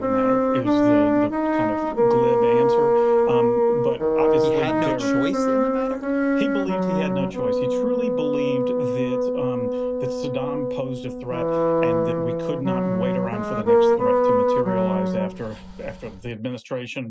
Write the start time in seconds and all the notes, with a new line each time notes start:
0.00 C4
0.63 D4
1.29 D#4
1.95 A#3
3.99 D#3
4.65 D#4
4.98 C#4
5.31 C4
6.00 C#4
6.66 F#3
7.32 B3
11.30 E3
12.63 F#3
13.29 G#3
13.65 A#3
13.97 B3
14.64 F#3